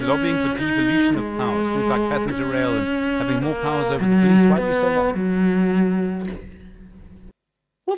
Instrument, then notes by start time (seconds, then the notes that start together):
cello
0.00 C#4
0.58 D#4
1.14 G#3
2.30 C#4
3.42 A#3
4.00 F#3
4.57 B3
5.14 F#3